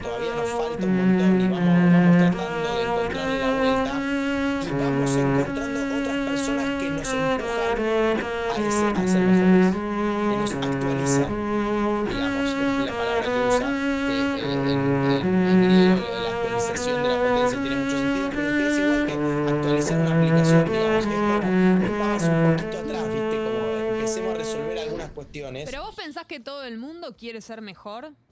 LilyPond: \new Staff \with { instrumentName = "cello" } { \time 4/4 \tempo 4 = 77 ais4 fis4 f4 ais4 | c'4 cis'4 cis4 cis'4~ | cis'4 c'8 ais8 a8 ais8 gis8 fis8~ | fis8 gis4 cis4 gis4 cis'8~ |
cis'8 ais8 b8 cis'4 cis4 fis8~ | fis8 ais4 b4 cis'4 d'8~ | d'8 d4 e4 a8 gis8 fis8 | gis8 e8 a2. | }